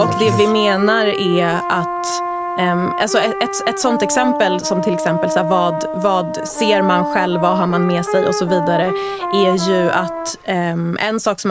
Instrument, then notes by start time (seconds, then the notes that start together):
trombone
0.00 F4
0.76 G4
1.52 F4
3.07 G4
3.84 D4
4.61 D#4
6.54 D4
7.30 D#4
7.69 G4
8.06 G#4
8.45 D4
8.86 G4
9.20 F4
9.57 E4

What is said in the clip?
Och det vi menar är att Um, alltså ett, ett, sånt exempel som till exempel så här, vad, vad ser man själv, vad har man med sig och så vidare är ju att um, en sak som